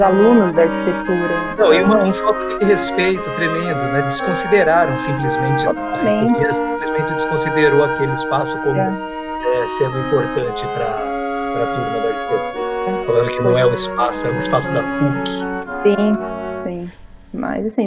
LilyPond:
<<
  \new Staff \with { instrumentName = "flute" } { \time 4/4 \tempo 4 = 115 gis'4 ais'4 c''4 cis''4 | dis''4 f''4 dis''4 f''4 | g''4 gis''4 g''4 f''4~ | f''4 g''2.~ |
g''4 ais''2 gis''4 | fis''4 f''2. | fis''4 dis''4 cis''4 b'4 | cis''4 a'4 gis'8 fis'4. | }
  \new Staff \with { instrumentName = "oboe" } { \time 4/4 dis'4 cis'4 gis'4 fis'8 f'8 | dis'4 gis'8 ais'8 c''4 cis''4~ | cis''4 c''4 g'4 c''4 | ais'1~ |
ais'2 dis''2 | c''4 cis''2.~ | cis''4. b'4 ais'8 gis'4~ | gis'4. fis'8 f'4 cis'4 | }
  \new Staff \with { instrumentName = "clarinet" } { \time 4/4 gis4 dis'2 cis'4 | gis'8 fis'8 f'8 fis'8 gis'2 | ais'4 dis'2. | d'4 dis'2.~ |
dis'2 fis'4 dis'4 | gis'1 | fis'2~ fis'8. e'16 dis'4 | cis'2 b8 a4. | }
  \new Staff \with { instrumentName = "bassoon" } { \time 4/4 f4 g4 gis4 ais4 | c'4 cis'4 gis4 cis'4 | c'8 ais8 c'4 ais4 gis4 | ais4 dis2.~ |
dis4 dis'2 c'4 | gis4 cis'2~ cis'8 b8 | ais4 b4 fis4 gis8 fis8 | f8 cis8 fis4 cis4 fis,4 | }
>>